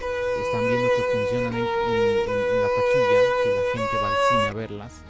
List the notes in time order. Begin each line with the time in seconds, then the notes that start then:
0.00 B4
1.52 A#4
2.26 B4
3.76 C#5